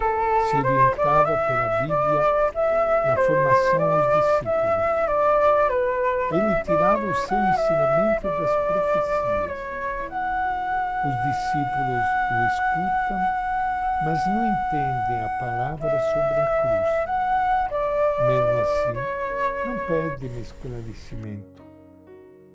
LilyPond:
\new Staff \with { instrumentName = "flute" } { \time 4/4 \tempo 4 = 95 a'4 c''8 d''8 e''4 d''4 | e''4 c''4 d''4 e''4 | d''4 b'4 e''8 d''8 cis''8 fis''8 | e''4 d''2 cis''4 |
fis''1~ | fis''1~ | fis''4 e''2 fis''4 | d''2 cis''2 | }